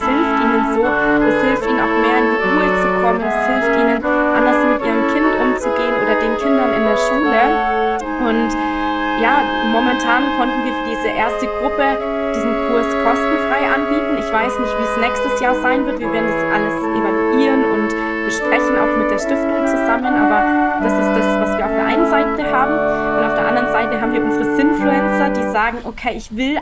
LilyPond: <<
  \new Staff \with { instrumentName = "flute" } { \time 4/4 \tempo 4 = 75 a'4. b'8 cis''4 d''4 | e''4 d''4 cis''4 b'4 | e''4 fis''4 gis''2~ | gis''2 dis''4 e''4~ |
e''2 dis''4 b'4 | cis''2. d''4 | e''4 fis''4 e''2 | d''2 a'4 b'4 | }
  \new Staff \with { instrumentName = "oboe" } { \time 4/4 e'4 fis'8 gis'8 a'2 | gis'4 fis'8 gis'8 a'4 gis'4 | cis''2 c''2~ | c''2. cis''4~ |
cis''2 b'2 | gis'4 a'2.~ | a'8 g'8 fis'4 b'4 a'8 e'8 | fis'2. g'4 | }
  \new Staff \with { instrumentName = "clarinet" } { \time 4/4 cis'4 d'4 e'4 fis'4 | b8 cis'8 d'4 e'8 fis'8 gis'4~ | gis'4 a'4 dis'2~ | dis'2 gis'2~ |
gis'2.~ gis'16 dis'8. | e'2. d'4 | e'4 d'2 cis'4 | a2 d'2 | }
  \new Staff \with { instrumentName = "bassoon" } { \time 4/4 a4 d4 a4 fis4 | gis8 ais8 b4 cis'8 dis'8 e'8 dis'8 | cis'8 b8 a4 gis2~ | gis2. cis'4~ |
cis'2 gis2 | e4 a2 b4 | cis'4 d'4 g4 a4 | d2. g4 | }
>>